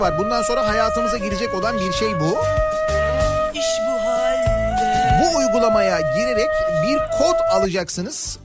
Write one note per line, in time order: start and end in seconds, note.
0.00 1.18 D#5
1.18 2.33 C#5
2.33 3.50 D#5
3.55 4.71 E5
4.71 5.29 F#5
5.30 5.89 E5
5.89 7.07 D#5
7.07 7.65 E5